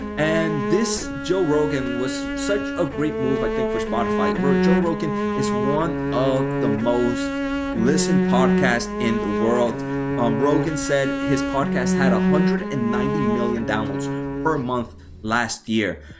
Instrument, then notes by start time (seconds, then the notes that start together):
cello
0.00 G#3
1.01 C#4
2.91 A3
3.86 G#3
4.37 F#3
4.82 G#3
5.82 C#3
6.80 C#4
7.76 F#3
8.69 G#3
9.70 C#3
10.68 C#4
11.61 F#3
12.59 G#3
13.58 C#3